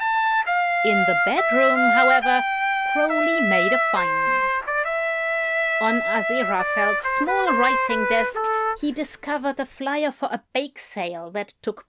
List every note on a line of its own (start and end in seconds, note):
0.00 0.44 A5
0.46 1.33 F5
1.36 1.76 E5
1.76 2.19 F5
2.21 3.09 G5
3.09 3.96 E5
3.96 4.61 C5
4.66 4.84 D5
4.84 6.58 E5
6.58 7.02 D5
7.04 7.25 C5
7.26 7.46 B4
7.46 7.88 C5
7.88 8.32 B4
8.35 8.78 A4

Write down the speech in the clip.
In the bedroom, however, Crowley made a find. On Aziraphale's small writing desk, he discovered a flyer for a bake sale that took